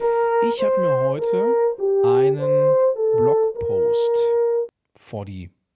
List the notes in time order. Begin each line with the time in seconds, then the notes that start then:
0.00 A#4
0.57 C5
1.18 A#4
1.78 G4
2.38 C5
2.95 A4
3.55 A#4